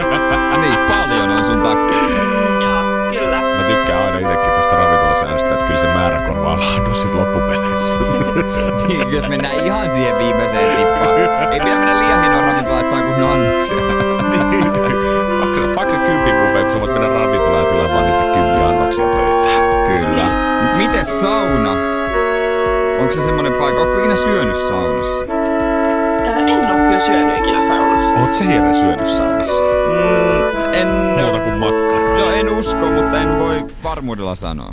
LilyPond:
<<
  \new Staff \with { instrumentName = "flute" } { \time 4/4 \tempo 4 = 57 c''4 d''2 e''4 | f''4 e''4 d''2~ | d''4 e''4 f''4 g''4 | e''4 d''2 c''4 |
e''4 f''4 g''4 gis''4 | e''2 dis''2 | e''4 fis''4 a''4 fis''8 e''8 | d''4 e''4 cis''4 a'4 | }
  \new Staff \with { instrumentName = "oboe" } { \time 4/4 g'4. a'8 b'4 c''4 | d''4 c''4 b'2~ | b'4 c''2 d''4 | c''2 b'4 g'4 |
c''2 cis''4 dis''4 | cis''2 b'2 | a'1 | b'2 a'4 e'4 | }
  \new Staff \with { instrumentName = "clarinet" } { \time 4/4 e'4 d'4 g'2~ | g'1~ | g'2 a'4 d'4 | e'8 f'8 g'8 d'8 g'8 f'8 e'4 |
g'4 f'2 dis'4 | gis'4 fis'2. | e'4 d'4 e'4 d'8 e'8 | fis'4 e'2 cis'4 | }
  \new Staff \with { instrumentName = "bassoon" } { \time 4/4 c'4 b4 g4 c'4 | b4 c'4 g2~ | g4 c'8 b8 a4 b4 | c'4 g2 c4 |
c'8 ais8 a4 ais4 c'4 | cis'4 ais4 b2 | cis'4 d'4 cis'4 d'8 cis'8 | b8 a8 gis8 e8 a4 a,4 | }
>>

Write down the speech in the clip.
niin, paljon on sun takti. Joo, kyllä. Mä tykkään aina itsekin tuosta ravintolasäännöstä, että kyllä se määrä korvaa laadun sit loppupeleissä. niin, jos mennään ihan siihen viimeiseen tippaan. Ei pidä mennä liian hienoon ravintolaan, että saa kunnon annoksia. niin, niin. Fakse kympin buffet, kun sä voit mennä ravintolaan ja tilaa vaan niitä kymppi annoksia pöytään. Kyllä. Mut miten sauna? Onko se semmonen paikka? Onko ikinä syönyt saunassa? En oo kyllä syönyt ikinä saunassa. Oot sä Jere syönyt saunassa? Mm, en... Muuta kuin makkaraa. No en usko, mutta en voi varmuudella sanoa.